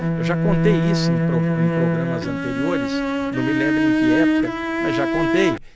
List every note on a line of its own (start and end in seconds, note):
0.00 2.22 E3
2.23 3.33 C#4
3.33 4.43 D#4
4.43 5.55 E4